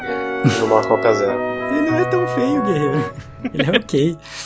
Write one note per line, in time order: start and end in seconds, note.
0.00 1.27 A#3
0.00 1.26 C#4
0.00 1.89 F#4
0.00 0.62 F#5
0.65 1.27 E5
1.26 1.88 B3
1.26 1.57 D#4
1.26 2.50 D#5
1.59 1.87 E4
1.87 2.50 B2
1.87 3.11 F#4
1.87 2.82 B4
2.51 3.12 F#3
2.51 3.15 C#5
2.82 3.13 A#4